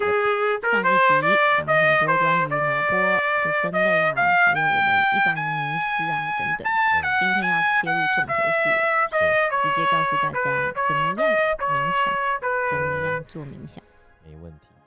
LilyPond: \new Staff \with { instrumentName = "trumpet" } { \time 4/4 \tempo 4 = 145 gis'4. ais'8 c''4 d''4 | dis''4 c''4 d''2~ | d''4 dis''4 f''4 g''4~ | g''4 gis''2. |
a''4 fis''4 gis''4 fis''4 | e''2 dis''4 cis''4~ | cis''4 b'4 cis''4 dis''4 | cis''2 b'2 | }